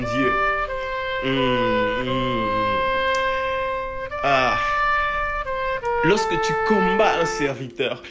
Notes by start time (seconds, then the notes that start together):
0.00 D5
0.68 C5
1.35 B4
2.05 C5
4.10 D5
5.45 C5
5.81 A#4
6.15 A4